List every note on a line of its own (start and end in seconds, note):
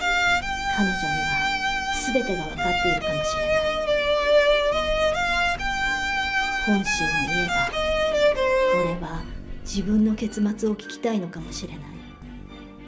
0.00 0.41 F5
0.41 2.56 G5
2.57 3.00 F5
3.01 3.86 D#5
3.86 4.72 D5
4.72 5.14 D#5
5.14 5.57 F5
5.59 6.85 G5
6.85 7.27 G#5
7.27 7.48 G5
7.48 7.69 F5
7.72 8.13 D#5
8.13 8.34 D5
8.35 8.99 C5